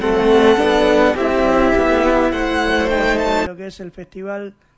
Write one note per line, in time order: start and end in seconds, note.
0.00 0.57 A3
0.00 0.57 C4
0.00 1.14 A4
0.00 1.16 F#5
0.57 1.14 B3
0.57 1.15 D4
1.14 1.73 C4
1.14 2.90 E4
1.14 2.29 G4
1.14 2.31 E5
1.75 2.32 B3
2.31 3.47 A3
2.31 3.47 C5
2.31 2.89 F#5
2.90 3.47 D#4
2.90 3.18 G5
3.18 3.47 A5